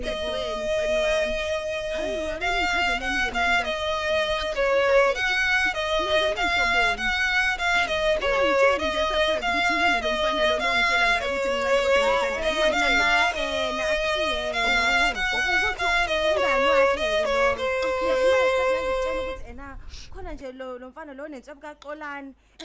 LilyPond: \new Staff \with { instrumentName = "violin" } { \time 4/4 \tempo 4 = 99 dis''1 | f''4 fis''8 f''8 dis''4. cis''8~ | cis''8 fis''4 dis''4 f''4 fis''8~ | fis''8 f''8 dis''8 cis''4 dis''4 f''8~ |
f''8 dis''4 f''4 cis''4.~ | cis''8 dis''8 f''4 dis''2 | f''4 fis''4 f''8 dis''8 cis''4 | dis''8 cis''8 c''2. | }